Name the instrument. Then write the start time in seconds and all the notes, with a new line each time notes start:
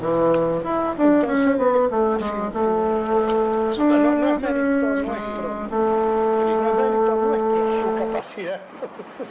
bassoon
0.00 E3
0.63 E4
0.97 D4
1.26 C#4
1.57 B3
1.90 A3
2.19 G#3
2.53 A3
3.76 D4
4.42 C#4
5.06 G#3
5.70 A3